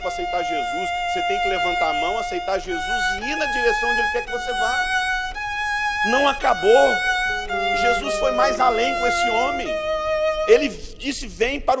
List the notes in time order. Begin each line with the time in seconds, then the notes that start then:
0.00 F5
2.67 F#5
3.20 G#5
4.26 F#5
5.34 G#5
6.40 F#5
7.48 F5
8.04 D#5
8.59 F5
9.65 D#5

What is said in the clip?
para aceitar Jesus. Você tem que levantar a mão, aceitar Jesus e ir na direção onde Ele quer que você vá. Não acabou. Jesus foi mais além com esse homem. Ele disse: vem para